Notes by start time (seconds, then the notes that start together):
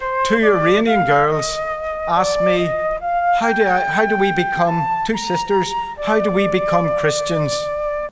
0.00 C5
0.41 D5
0.85 F5
1.28 D#5
2.15 D5
2.56 D#5
3.00 F5
3.41 G5
4.66 A5
5.12 A#5
5.96 D5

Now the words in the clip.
two Iranian girls asked me how do, I, how do we become, two sisters, how do we become Christians?